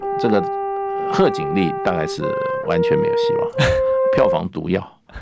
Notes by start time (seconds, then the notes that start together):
0.00 G4
2.20 C5
2.64 A#4
3.53 C5